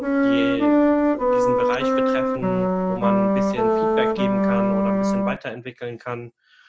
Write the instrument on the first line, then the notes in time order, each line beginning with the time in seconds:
bassoon
0.00 C#4
0.58 D4
1.17 B3
1.78 C4
2.41 F#3
2.99 G3
3.55 A3
4.16 G3